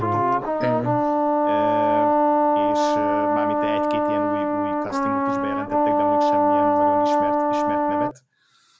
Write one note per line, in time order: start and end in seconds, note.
0.00 0.41 F4
0.45 0.83 D#4
0.83 4.88 D4
4.90 5.68 C#4
5.68 8.11 D4